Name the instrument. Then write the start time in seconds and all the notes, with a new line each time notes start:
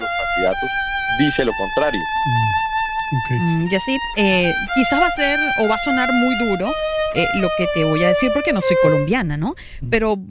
violin
0.00 F5
0.51 G5
1.49 A5
3.65 A#5
4.16 A5
4.42 G5
4.68 F5
5.16 G5
5.63 F5
6.65 D#5
7.15 F5
7.39 D#5
7.63 D5
8.60 C5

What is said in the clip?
los candidatos dice lo contrario. Mm, Yacid, eh, quizás va a ser o va a sonar muy duro eh, lo que te voy a decir porque no soy colombiana, ¿no? Pero